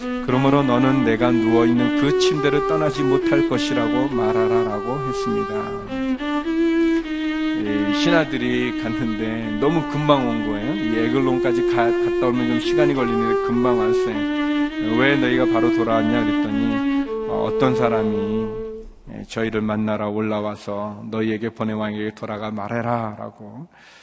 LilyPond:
\new Staff \with { instrumentName = "viola" } { \time 4/4 \tempo 4 = 102 b8 cis'8 d'4 e'4 d'8 fis'8 | g'4 fis'8 e'8 d'4 fis'4 | g'2 c'8 d'8 e'4 | dis'4 d'4 dis'2 |
d'2 dis'4 f'4~ | f'4 dis'8 f'8 g'4 fis'4 | d'4 dis'4 e'4 d'4 | cis'4 a2. | }